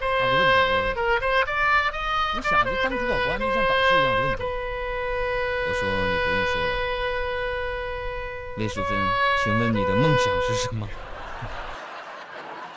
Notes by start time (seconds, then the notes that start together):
0.00 C5
0.96 A#4
1.20 C5
1.46 D5
1.92 D#5
2.43 D5
2.65 C5
2.90 B4
3.39 C5
4.39 B4
8.75 C#5
9.73 B4